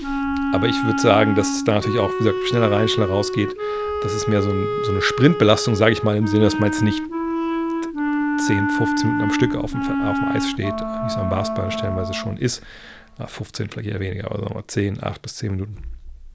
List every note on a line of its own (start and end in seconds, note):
0.00 1.76 C#4
1.78 3.54 F#4
3.55 6.18 G#4
6.18 7.07 D#4
7.08 7.93 E4
7.93 9.69 D4
9.69 10.57 C#4
10.59 12.36 A3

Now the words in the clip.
Aber ich würde sagen, dass es da natürlich auch, wie gesagt, schneller rein, schneller rausgeht. Das ist mehr so, ein, so eine Sprintbelastung, sage ich mal, im Sinne, dass man jetzt nicht 10, 15 Minuten am Stück auf dem, auf dem Eis steht, wie es am Basketball stellenweise schon ist. 15 vielleicht eher weniger, aber sagen wir 10, 8 bis 10 Minuten.